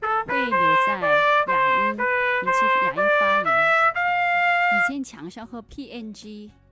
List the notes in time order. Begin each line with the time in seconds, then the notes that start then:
0.02 A4
0.28 B4
0.50 C5
1.01 D5
1.47 C5
1.98 B4
2.45 C5
2.96 D5
3.44 E5
3.94 F5